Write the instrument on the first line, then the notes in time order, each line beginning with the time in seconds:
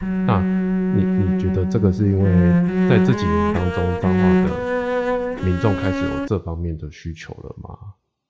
cello
0.01 F#3
2.23 F3
2.67 F#3
3.11 G#3
3.57 A#3
4.04 F#3
4.48 B3
5.39 C#4